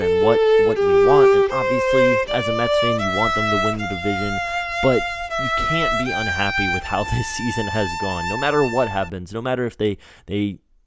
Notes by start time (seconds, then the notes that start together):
0.00 A4
0.76 G4
1.49 C5
2.27 D5
2.98 E5
3.78 F5
5.30 E5
6.04 G5
6.83 A5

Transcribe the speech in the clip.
and what what we want. And obviously as a Mets fan you want them to win the division but you can't be unhappy with how this season has gone. No matter what happens no matter if they they